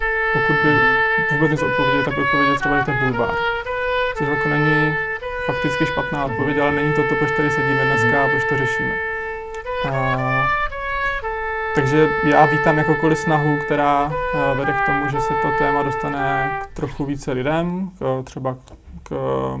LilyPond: \new Staff \with { instrumentName = "oboe" } { \time 4/4 \tempo 4 = 115 a'2. b'4 | cis''4 fis'8 gis'8 ais'4 b'4 | a'2 b'2 | a'1~ |
a'2~ a'8 b'8 cis''8 d''8~ | d''8 cis''4 a'2~ a'8~ | a'2. b'4 | g'4 a'2 g'4 | }